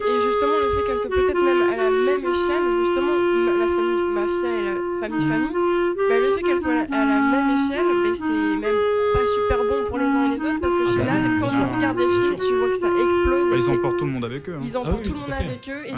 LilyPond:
\new Staff \with { instrumentName = "clarinet" } { \time 4/4 \tempo 4 = 136 gis'2~ gis'8 fis'8 f'4 | fis'4 f'2.~ | f'2.~ f'8 dis'8~ | dis'8 f'4 g'4 f'8 dis'8 cis'8~ |
cis'4. f'4 dis'4 gis'8~ | gis'2~ gis'8 cis'4 dis'8 | f'4 dis'4 cis'8 dis'8 f'4 | fis'4 f'2. | }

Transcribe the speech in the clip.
et justement le fait qu'elles soient peut-être même à la même échelle, justement ma- la famille mafia et la famille Mhm. famille, bah, le fait qu'elles soient à la même échelle, bah, c'est même pas super bon pour les uns et les autres parce qu'au Ah bah final non, quand on regarde des films tu vois que ça explose Bah, et ils emportent tout le monde avec eux. hein. Ils Ah emportent oui, tout le monde avec eux et Ouais.